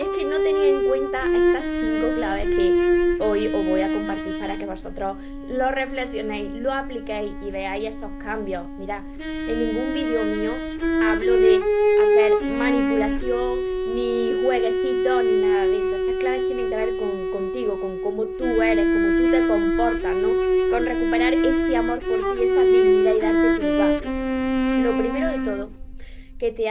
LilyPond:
\new Staff \with { instrumentName = "viola" } { \time 4/4 \tempo 4 = 75 g'4. f'8 dis'4 f'4 | dis'2 cis'2~ | cis'2.~ cis'8 dis'8~ | dis'4. e'8 fis'8 gis'4 cis'8~ |
cis'8 fis'2.~ fis'8~ | fis'2. e'4~ | e'4 fis'4 e'4. fis'16 g'16 | fis'4 e'8 d'8 c'2 | }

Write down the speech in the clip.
es que no tenía en cuenta estas cinco claves que hoy os voy a compartir para que vosotros lo reflexionéis, lo apliquéis y veáis esos cambios. Mira, en ningún vídeo mío hablo de hacer manipulación, ni jueguecitos, ni nada de eso. Estas claves tienen que ver con contigo, con cómo tú eres, cómo tú te comportas, ¿no? Con recuperar ese amor por ti, esa dignidad y darte tu lugar. Lo primero de todo que te